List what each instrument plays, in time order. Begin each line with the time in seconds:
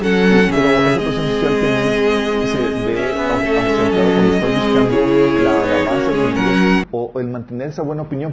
0.00 cello F#3, viola C#4, violin A4 F#5
0.49 cello C#3, violin G#4 E5
0.98 cello G#3, viola C4, violin D#5
2.94 cello C#4, viola C#4, violin E5
3.16 cello B3
3.41 cello A3, violin A4
3.67 cello G#3
3.90 cello F#3, violin D#5
4.39 cello G#3, viola C4, violin G#4
4.88 cello C#3, viola E4, violin C#5
5.38 cello C#4
5.60 cello B3, viola D#4
5.87 cello A#3, viola C#4, violin F#4
6.10 cello G#3, violin G#4
6.35 cello F#3, violin A#4 F#5